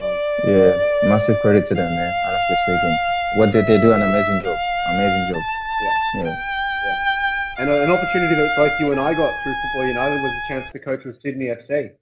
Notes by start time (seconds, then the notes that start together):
0.00 D5
1.74 F5
3.53 E5
4.44 F5
5.33 A5
6.24 G5
7.55 F5
8.91 G#5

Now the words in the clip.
Um, yeah, massive credit to them, man. Honestly speaking, what did they do? An amazing job. Amazing job. Yeah. Yeah. Yeah. And an opportunity that both you and I got through Football United was a chance to coach with Sydney FC.